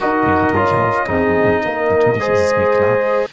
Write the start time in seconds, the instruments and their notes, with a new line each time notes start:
0.00 tuba D#4, trombone F#4, horn A#4, trumpet D#5
0.55 tuba C#4, trombone F4
1.06 tuba C4, trombone D#4, horn G#4
1.65 tuba A#3, horn A#4
2.18 tuba G#3, trombone G#4, horn C5